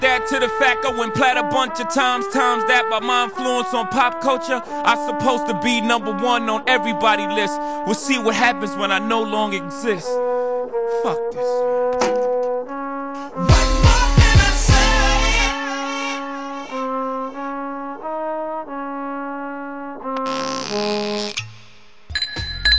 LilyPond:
\new Staff \with { instrumentName = "trombone" } { \time 4/4 \tempo 4 = 90 a'2 d'8 e'8 fis'16 g'16 a'8~ | a'8 g'8 fis'4 e'4 d'4~ | d'4 cis'4 d'2 | cis'2. b4 |
ais4 b2 cis'4 | c'4 cis'4 c'4 cis'4~ | cis'4 c'4 cis'4 dis'4 | cis'2 c'4 gis4 | }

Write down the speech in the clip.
that to the fact I went plat a bunch of times. Times that by my influence on pop culture. I supposed to be number one on everybody list. We'll see what happens when I no longer exist. Fuck this.